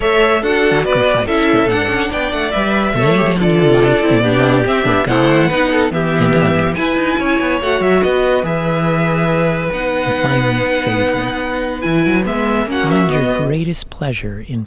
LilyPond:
<<
  \new Staff \with { instrumentName = "violin" } { \time 4/4 \tempo 4 = 142 e''4 fis''4 d''4 e''4 | fis''4 g''8 fis''8 e''2 | d''2. e''4 | fis''2 e''2 |
gis''2 fis''8 e''8 dis''4 | e''2. fis''4~ | fis''1 | gis''4 e''4 fis''8 e''8 dis''4 | }
  \new Staff \with { instrumentName = "violin" } { \time 4/4 cis''4 a'4 b'4 a'4~ | a'4 d''2 cis''4 | a'2 g'2 | c''4 b'8 a'8 g'2 |
b'4 cis''2 b'4~ | b'1~ | b'1~ | b'2 fis'2 | }
  \new Staff \with { instrumentName = "viola" } { \time 4/4 a'4 fis'2 e'4 | d'2 b'4 a'8 g'8 | f'4. e'8 d'4 c'8 d'8 | e'4 dis'4 b2 |
e'2 fis'2 | gis'2. dis'4~ | dis'1 | e'4 b4 cis'4 b4 | }
  \new Staff \with { instrumentName = "cello" } { \time 4/4 a4 d'4 b4 cis'4 | d'8 cis'8 b8 a8 g4 a4 | d4 d'8 c'8 b4 c'8 b8 | a4 b4 e2 |
e'8 dis'8 cis'8 b8 a8 fis8 b4 | e2. b4~ | b1 | e8 fis8 gis4 ais4 b4 | }
>>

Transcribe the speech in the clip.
Sacrifice for others. Lay down your life in love for God and others. And finally, favor. Find your greatest pleasure in